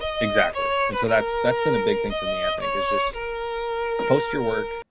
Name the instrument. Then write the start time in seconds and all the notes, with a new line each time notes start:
violin
0.00 D#5
0.54 C#5
0.92 B4
1.06 A#4
2.09 D#5
2.60 C#5
3.13 A#4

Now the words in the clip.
Exactly. And so that's that's been a big thing for me, I think, is just post your work